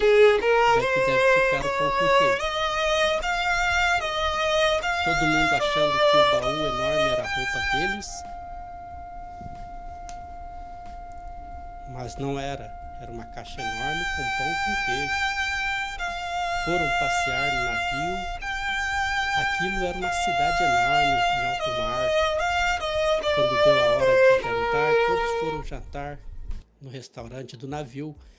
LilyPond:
\new Staff \with { instrumentName = "violin" } { \time 4/4 \tempo 4 = 75 gis'8 ais'8 c''4 cis''4 dis''4 | f''4 dis''4 f''4 d''4 | dis''4 g''4 f''2~ | f''1~ |
f''4 g''2. | f''2. g''4~ | g''4 f''2 dis''4 | f''8 dis''8 d''4 c''8 ais'4. | }